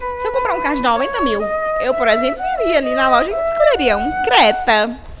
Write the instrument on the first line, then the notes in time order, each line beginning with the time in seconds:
flute
0.00 B4
0.93 C#5
1.39 D#5
1.89 E5
2.37 F#5
2.56 E5
2.81 D#5
3.30 E5
3.73 F#5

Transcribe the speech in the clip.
Se eu comprar um carro de 90 mil, eu, por exemplo, iria ali na loja e escolheria um Creta,